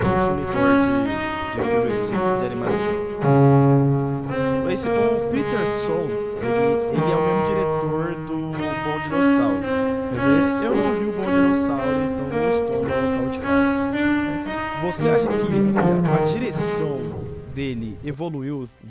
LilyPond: \new Staff \with { instrumentName = "double bass" } { \time 4/4 \tempo 4 = 112 fis4 cis'4 dis'4 ais8 gis8 | fis4 gis4 cis2 | c'4 ais4 gis2 | ais4 dis2. |
dis'4 cis'4 c'4 cis'4 | gis4 cis'4 c'4 ais4 | c'4 cis'4 d'4 dis'4 | ais8 gis8 g8 f8 dis4 gis4 | }